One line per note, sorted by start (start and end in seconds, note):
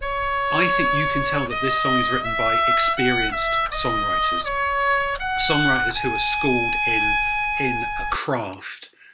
0.01 1.49 C#5
1.49 2.23 D#5
2.23 2.96 E5
2.96 3.31 F#5
3.31 3.68 E5
3.71 4.44 D#5
4.44 5.18 C#5
5.19 5.93 F#5
5.94 8.15 G#5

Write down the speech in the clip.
I think you can tell that this song is written by experienced songwriters, songwriters who are schooled in in a craft